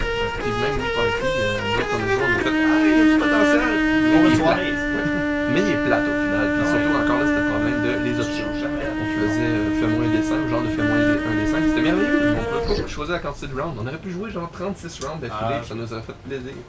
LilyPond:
\new Staff \with { instrumentName = "cello" } { \time 4/4 \tempo 4 = 150 ais'4 gis'4 ais'4 c''4 | ais'8 gis'8 g'8 f'8 dis'2 | d'4 dis'2 d'4~ | d'1~ |
d'1~ | d'2 dis'2~ | dis'2. d'4 | dis'2 d'4 ais4 | }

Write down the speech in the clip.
Ouais. Puis même Wii Party, euh, nous autres qu'on a joué, on a fait Ah, il y a du potentiel! Mais Pour il une soirée. plate. Ouais. Mais il est plate au final. Puis Ah surtout, ouais. encore là, c'était le problème de les options. jamais On faisait euh, fais-moi un dessin, un genre de fais-moi un dessin. C'était merveilleux, mais on pouvait pas choisir la quantité de rounds. On aurait pu jouer genre 36 rounds d'affilée, Ah, ça nous aurait fait plaisir.